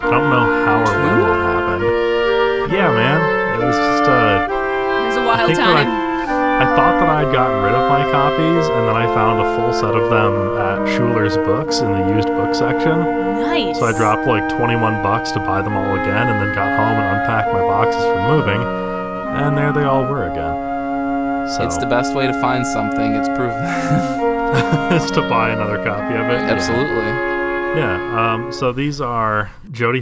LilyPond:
<<
  \new Staff \with { instrumentName = "flute" } { \time 4/4 \tempo 4 = 67 ais'4 c''4 d''4 c''4 | f''4 g''4 a''4 g''8 f''8 | e''8 f''8 e''4 f''4 d''4 | dis''4 f''2~ f''8 g''8~ |
g''4. gis''4 f''4.~ | f''8 dis''2 f''4.~ | f''1 | dis''2 cis''2 | }
  \new Staff \with { instrumentName = "oboe" } { \time 4/4 f'2 ais'4 a'4 | d''4 c''2 d''4 | c''2. ais'4~ | ais'1~ |
ais'4. gis'2 ais'8~ | ais'4. gis'2~ gis'8~ | gis'2. ais'4~ | ais'4 gis'2. | }
  \new Staff \with { instrumentName = "clarinet" } { \time 4/4 d'4 f'4. g'8 a'4~ | a'4 g'4 f'8 e'8 d'4 | g'2 f'2 | dis'4 d'2~ d'8 dis'8~ |
dis'2~ dis'8 cis'4.~ | cis'4. c'4 cis'4.~ | cis'1~ | cis'4 c'4 f'2 | }
  \new Staff \with { instrumentName = "bassoon" } { \time 4/4 ais4 a4 ais4 fis4 | d'4 e'4 f'4 b4 | c'4. ais8 a4 ais8 gis8 | g8 dis8 ais2~ ais8 dis'8~ |
dis'4. c'4 cis'4 ais8~ | ais8 fis4 gis4 cis4.~ | cis4. cis'4 c'8 ais8 gis8 | fis4 gis4 cis2 | }
>>